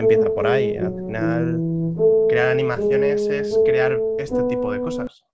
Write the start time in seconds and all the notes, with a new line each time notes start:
0.00 A3
0.38 G#3
0.79 F#3
1.17 E3
1.97 A3
2.76 G#3
3.50 A3
4.30 B3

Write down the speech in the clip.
empieza Mm. por ahí. Al final, crear animaciones es crear este tipo de cosas.